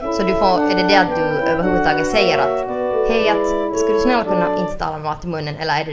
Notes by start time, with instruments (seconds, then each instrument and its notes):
0.00 tuba C#4, saxophone E4, horn A4, clarinet E5
0.52 tuba D4, saxophone D4, clarinet F#5
1.06 tuba B3, horn B4, clarinet G5
1.33 tuba C#4, saxophone E4
1.60 tuba D4, saxophone F#4, horn A4, clarinet F#5
1.88 horn B4
2.11 tuba A#3, horn C#5, clarinet E5
2.66 tuba B3, horn B4, clarinet D5
2.91 tuba A3
3.19 tuba G#3, saxophone E4
3.68 tuba A3, horn A4, clarinet C#5
4.23 tuba F#3, saxophone D4, clarinet D5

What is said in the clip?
Så du får, är det det att du överhuvudtaget säger att hej, att, skulle du snälla kunna inte tala med mat i munnen eller är det